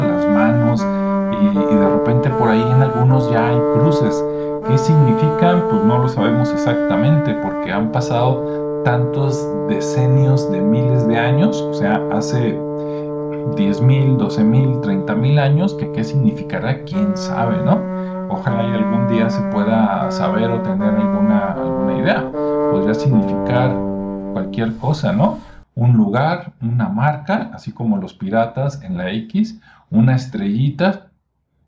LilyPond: \new Staff \with { instrumentName = "bassoon" } { \time 4/4 \tempo 4 = 78 d'4 g4 d4 a4 | d2 a2 | d'2 d2~ | d1~ |
d1~ | d2 fis2 | g2 fis4 g4 | c4 d4 g,2 | }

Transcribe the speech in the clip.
Las manos y, y de repente por ahí en algunos ya hay cruces. ¿Qué significan? Pues no lo sabemos exactamente porque han pasado tantos decenios de miles de años, o sea, hace 10.000, 12.000, 30.000 años, que qué significará, quién sabe, ¿no? Ojalá y algún día se pueda saber o tener alguna, alguna idea. Podría significar cualquier cosa, ¿no? Un lugar, una marca, así como los piratas en la X, una estrellita,